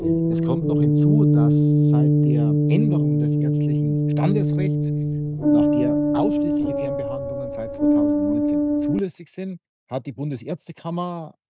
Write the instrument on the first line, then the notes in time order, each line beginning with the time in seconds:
tuba
0.00 E3
0.61 D3
5.42 D4
6.63 C#4
7.78 D4